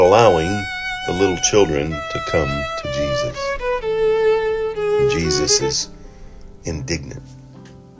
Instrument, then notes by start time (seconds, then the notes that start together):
violin
0.00 F#5
1.90 E5
2.82 D5
3.34 C#5
3.59 B4
3.81 A4
4.74 G#4
5.23 F#4
5.47 G#4
5.60 A4